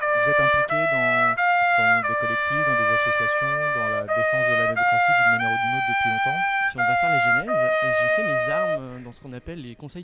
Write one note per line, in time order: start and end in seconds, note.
0.00 0.67 D5
0.69 1.36 E5
1.37 2.03 F5
2.03 4.05 D5
4.07 4.75 D#5
4.75 5.38 F5
5.38 6.73 G5
6.77 7.45 F5
7.47 8.82 D#5